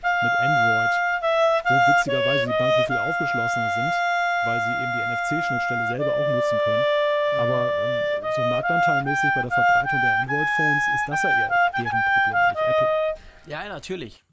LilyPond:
\new Staff \with { instrumentName = "clarinet" } { \time 4/4 \tempo 4 = 146 f''2. e''4 | f''4 cis''4 dis''4 f''4~ | f''1~ | f''2~ f''8 d''4.~ |
d''1 | dis''4 f''4 g''4 f''4 | g''4 gis''2 g''4 | f''8 g''16 gis''16 g''4 f''8 dis''4. | }